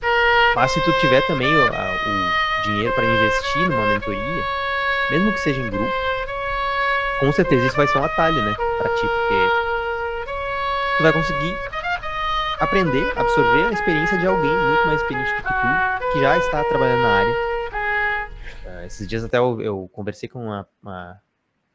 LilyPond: \new Staff \with { instrumentName = "oboe" } { \time 4/4 \tempo 4 = 105 ais'4 c''4. d''8 dis''4~ | dis''4 c''4 cis''8 c''8 cis''4~ | cis''2 c''4 cis''4~ | cis''4 c''8 d''8 dis''4 ais'4~ |
ais'2 cis''2~ | cis''8 dis''16 f''16 dis''4 cis''8 b'8 ais'4 | gis'4 ais'4. gis'8 fis'4 | b'4 ais'2 gis'4 | }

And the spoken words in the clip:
Mas se tu tiver também o, a, o dinheiro para investir numa mentoria, mesmo que seja em grupo, com certeza isso vai ser um atalho, né, para ti, porque tu vai conseguir aprender, absorver a experiência de alguém muito mais experiente do que tu, que já está trabalhando na área. Uh, esses dias até eu, eu conversei com uma, uma